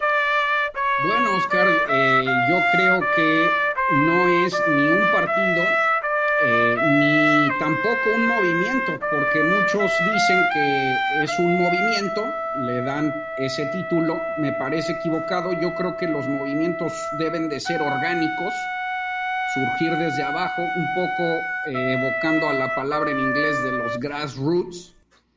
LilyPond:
\new Staff \with { instrumentName = "trumpet" } { \time 4/4 \tempo 4 = 80 d''4 cis''4 d''8 e''8 f''4 | d''4 c''4 d''4 e''4 | d''4 e''4 c''2 | d''4 e''8 f''8 g''4 f''4 |
e''1~ | e''2.~ e''8 fis''8~ | fis''1~ | fis''4 e''4. d''4. | }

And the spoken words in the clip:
Bueno, Oscar, eh, yo creo que no es ni un partido eh, ni tampoco un movimiento, porque muchos dicen que es un movimiento, le dan ese título, me parece equivocado, yo creo que los movimientos deben de ser orgánicos, surgir desde abajo, un poco eh, evocando a la palabra en inglés de los grassroots,